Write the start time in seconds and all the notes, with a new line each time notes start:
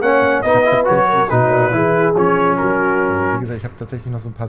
0.00 A#3 C#4 C#5 F#5
0.41 B3 D#4 B4 D#5
0.64 E4
0.84 F#3 F#4 C#5
1.09 A#4
1.29 B2 D#4 F#4 B4
1.70 E3 E4 G#4
2.15 F3 C#4 C#5
2.57 F#3 F#4 A#4